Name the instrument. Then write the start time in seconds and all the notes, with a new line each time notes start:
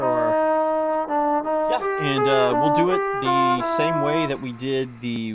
trombone
0.00 D#4
1.08 D4
1.43 D#4
1.80 G4
2.17 G#4
2.51 D4
2.89 G4
3.25 F4
3.59 E4